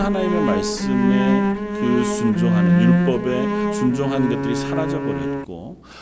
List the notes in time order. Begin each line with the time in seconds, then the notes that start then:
0.00 G#3
0.79 G3
1.55 G#3
2.34 F3
3.12 G#3
3.90 C#3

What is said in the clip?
하나님의 말씀에 그 순종하는 율법에 순종하는 것들이 사라져 버렸고